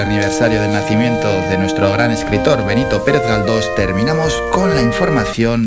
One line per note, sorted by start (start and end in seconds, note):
0.00 0.78 D#4
0.00 3.08 D#4
0.00 2.30 A#4
0.00 3.04 G5
0.80 1.53 D#3
1.53 1.91 D#4
1.94 2.30 D4
2.30 2.66 C4
2.30 3.82 C5
2.66 3.04 A#3
3.04 3.80 A3
3.04 4.60 F4
3.04 3.43 F5
3.43 3.81 D#5
3.81 4.57 A#3
3.81 5.33 A#4
3.81 4.58 D5
4.58 5.33 G3
4.58 5.33 G4
4.58 5.33 D#5